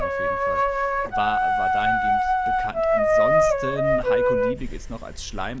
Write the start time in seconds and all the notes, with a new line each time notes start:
0.00 C#5
1.10 F#5
2.74 E5
2.98 D#5
3.50 C#5
3.75 D#5
4.03 B4